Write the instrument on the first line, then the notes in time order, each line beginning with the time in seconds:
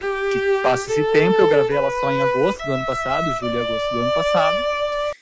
violin
0.01 G4
0.87 A4
1.70 B4
2.59 E5
3.42 D5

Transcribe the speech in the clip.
que passa esse tempo, eu gravei ela só em agosto do ano passado, julho e agosto do ano passado,